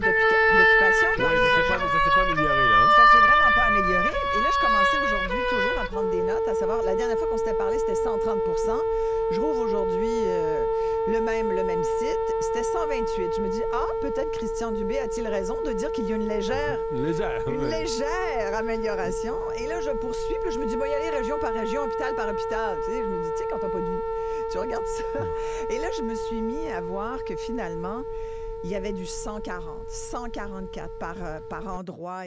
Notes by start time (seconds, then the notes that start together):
0.02 A4
1.18 B4
1.79 C#5
2.36 D5
4.12 C#5
5.29 B4
5.91 A4